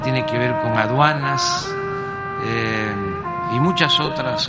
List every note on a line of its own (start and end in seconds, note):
0.00 1.21 D#4
1.21 1.61 F4
1.63 3.23 G4
3.23 4.04 F4
4.06 4.43 D#4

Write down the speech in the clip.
tiene que ver con aduanas y muchas otras